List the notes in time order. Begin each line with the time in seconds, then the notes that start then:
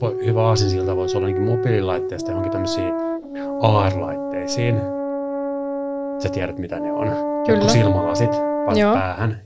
0.00 F#4
2.14 E4
3.22 C#4
6.69 D4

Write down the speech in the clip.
voi, hyvä aasinsilta voisi olla mobiililaitteesta johonkin tämmöisiin AR-laitteisiin. Sä tiedät, mitä ne on. Kyllä. Joku silmälasit päähän,